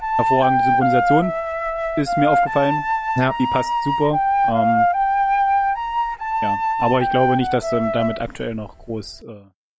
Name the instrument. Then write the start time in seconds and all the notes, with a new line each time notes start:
flute
0.00 A5
0.41 G5
0.81 F5
1.21 E5
2.05 F5
2.46 A5
3.28 A#5
4.12 G5
4.53 F5
4.92 G5
5.75 A#5
6.19 A5
7.00 G5
7.39 F#5
7.60 E5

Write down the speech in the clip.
hervorragende Synchronisation ist mir aufgefallen. Ja, Die passt super. Ähm, ja, aber ich glaube nicht, dass du damit aktuell noch groß äh,